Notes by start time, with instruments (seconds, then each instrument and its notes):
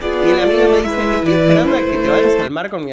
0.00 cello B3, viola F4, violin G#4 D5
0.41 cello A3, violin A4
0.82 cello G#3, viola E4, violin B4 E5
1.22 cello E3, violin D5
1.65 cello A3, violin C5
2.11 violin A4